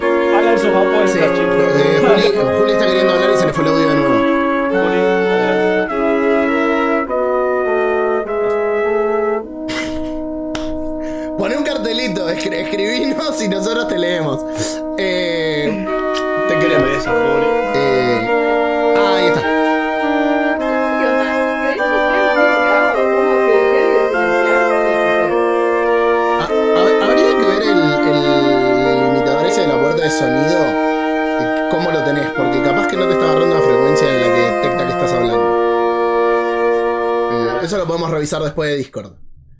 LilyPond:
<<
  \new Staff \with { instrumentName = "trumpet" } { \time 4/4 \tempo 4 = 51 cis''2 dis''4 cis''4 | fis''4 e''4 dis''4 e''4 | fis''1~ | fis''4. dis''4 f''4.~ |
f''8 g''4 gis''4 g''8 f''8 dis''8~ | dis''8 f''8 dis''8 d''4 dis''4 f''8~ | f''4. g''2 f''8 | dis''2 d''2 | }
  \new Staff \with { instrumentName = "violin" } { \time 4/4 f'8 fis'8 gis'4. fis'8 e'4 | a'4 gis'8 ais'8 b'2~ | b'1~ | b'4. fis'4 b'4 ais'8~ |
ais'4. c''4 d''4 c''8~ | c''2 ais'8 a'8 g'8 f'8~ | f'8 ais'2.~ ais'8 | c''2 ais'2 | }
  \new Staff \with { instrumentName = "horn" } { \time 4/4 cis'2 c'4 cis'4~ | cis'8 dis'8 e'4 fis'4 gis'4 | dis'1~ | dis'2.~ dis'8 d'8~ |
d'8 dis'2 d'4 g'8~ | g'8 f'2 dis'4 d'8~ | d'4. dis'2 f'8 | g'4 f'2. | }
  \new Staff \with { instrumentName = "bassoon" } { \time 4/4 ais4 f4 gis4 cis4 | fis4 cis'4 b8 a8 gis8 a8 | b1~ | b2~ b8 ais8 gis8 ais8~ |
ais8 dis'8 d'8 c'4 b4 c'8 | ais8 a4 ais4 c'4 d'8~ | d'8 ais4 dis'2 d'8 | c'8 ais8 gis8 f8 ais2 | }
>>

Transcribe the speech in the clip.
Hagan sus Sí, apuestas, chicos. eh, Juli, Juli está queriendo hablar y se le fue el audio de nuevo. Juli, adelante, Juli. No sé. Poné un cartelito, escri- escribinos y nosotros te leemos. Eh, te queremos. eso, Juli. Eh, ah, ahí está. Eh, No sé qué onda. Porque de hecho, ¿saben lo único que hago? Pongo silenciar y desilenciar y funciona. Ah, hab- habría que ver el, el limitador ese de la puerta de sonido. eh, ¿Cómo lo tenés? Porque capaz que no te está agarrando la frecuencia en la que detecta que estás hablando. Eh, Ah. Eso lo podemos revisar después de Discord.